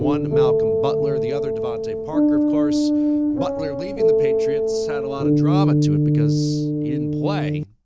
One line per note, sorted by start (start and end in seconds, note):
0.00 0.29 D3
0.29 2.13 A3
2.13 3.35 D4
3.36 3.97 C#4
3.97 5.19 A3
5.20 7.63 D3